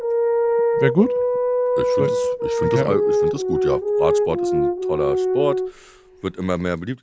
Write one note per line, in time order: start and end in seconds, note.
0.00 0.95 A#4
0.97 2.39 B4
2.39 2.87 A#4
2.87 3.34 G#4
3.35 3.81 F#4
3.81 4.29 G#4
4.29 4.76 F4
4.76 5.71 F#4